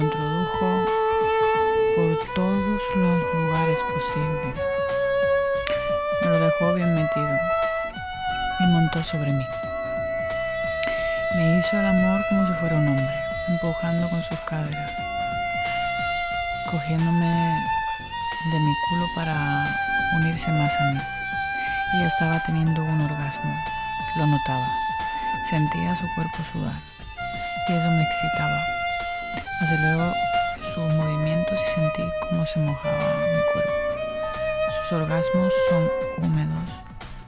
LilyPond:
\new Staff \with { instrumentName = "violin" } { \time 4/4 \tempo 4 = 53 a'2 b'2 | cis''4 d''4 e''4 fis''4 | e''1~ | e''4 f''2 a''4 |
ais''4 g''4 f''8 g''4. | a''1 | f''2 g''8 f''8 dis''4~ | dis''4 d''4 dis''4 c''4 | }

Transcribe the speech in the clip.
introdujo por todos los lugares posibles. Me lo dejó bien metido y montó sobre mí. Me hizo el amor como si fuera un hombre, empujando con sus caderas, cogiéndome de mi culo para unirse más a mí. Ella estaba teniendo un orgasmo, lo notaba, sentía su cuerpo sudar y eso me excitaba. Aceleró sus movimientos y sentí cómo se mojaba mi cuerpo. Sus orgasmos son húmedos,